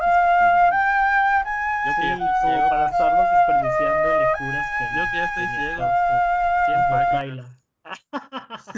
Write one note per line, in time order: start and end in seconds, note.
0.00 0.71 F5
0.71 1.43 G5
1.44 2.17 G#5
2.18 2.90 F#5
2.91 3.62 F5
3.62 4.33 D#5
4.33 5.78 G#5
5.79 7.21 F5